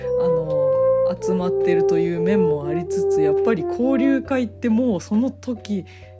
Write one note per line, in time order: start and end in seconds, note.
0.00 0.45 B4
0.45 1.16 C5
1.19 1.39 A4
1.39 2.11 G4
2.13 2.61 A4
2.61 2.85 F4
2.85 3.56 G4
3.57 3.79 F4
3.79 4.27 E4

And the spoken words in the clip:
あの集まってるという面もありつつやっぱり交流会ってもうその時